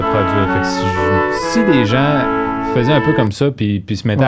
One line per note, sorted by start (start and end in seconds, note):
0.00 0.23 A3
0.00 0.91 C#4
0.00 0.47 E4
0.00 0.94 A4
0.23 0.45 G#3
0.45 0.92 F#3
0.45 0.70 F#4
0.74 1.41 A4
0.91 1.39 D3
0.91 1.38 F#4
0.91 1.88 B4
1.39 1.86 E3
1.39 1.63 E4
1.39 1.87 G#4
1.64 1.86 D4
1.86 3.27 A2
1.86 2.80 C#4
1.86 2.78 E4
1.86 3.27 A4
2.78 3.27 E4
2.78 3.25 A4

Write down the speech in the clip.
produire. Fait que si, je- si des gens faisaient un peu comme ça, puis, puis se mettaient Ouais.